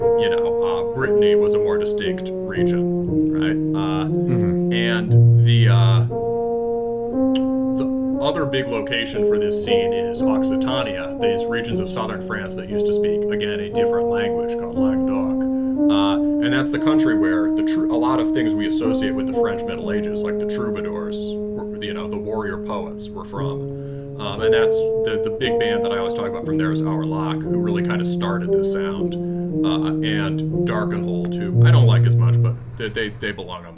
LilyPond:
\new Staff \with { instrumentName = "tuba" } { \time 4/4 \tempo 4 = 59 ais4 gis4 fis8 f8 dis4 | f4 ais,4 ais4 c'4 | cis'4 gis8 ais8 c'8 cis'8 ais8 fis8~ | fis8 gis4 ais4 c'4 d'8~ |
d'8 dis'2 c'8 ais8 gis8~ | gis2. cis4 | a4 ais4 dis4 f4 | g8 f8 dis4 f4 ais,4 | }